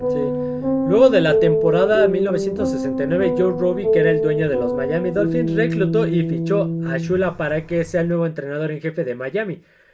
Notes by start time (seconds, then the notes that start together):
0.00 B3
0.61 C4
1.26 A3
1.92 G3
2.57 C4
3.19 B3
3.82 A3
4.51 B3
5.14 E3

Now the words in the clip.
Sí. Luego de la temporada 1969, Joe Robbie, que era el dueño de los Miami Dolphins, reclutó y fichó a Shula para que sea el nuevo entrenador en jefe de Miami.